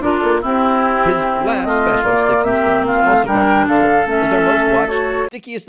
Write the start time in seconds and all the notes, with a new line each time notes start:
0.00 D4 F4 A#4
0.18 A#3 A4
0.41 C4 E4 G4
1.62 A3 F4 D#5
2.02 A#3 D5
2.43 C4 G4 E5
2.86 F4 F5
3.04 A3
3.25 G3 D4 A#4 G5
3.67 D3 A4 F5
4.06 A3 C#4 E5
4.87 F#4 C#5